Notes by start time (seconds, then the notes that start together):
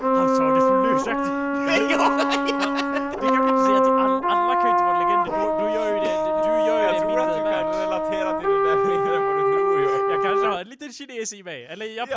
0.00 C4
1.07 C#4
3.18 C4
4.22 F4
5.29 D#4
8.43 G4